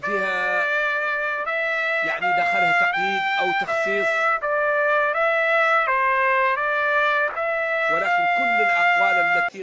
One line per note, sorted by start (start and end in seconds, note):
0.02 1.45 D5
1.45 2.18 E5
2.21 2.92 F5
2.92 3.66 G5
3.67 4.40 E5
4.41 5.14 D5
5.14 5.87 E5
5.87 6.56 C5
6.56 7.29 D5
7.35 8.04 E5
8.04 9.49 F5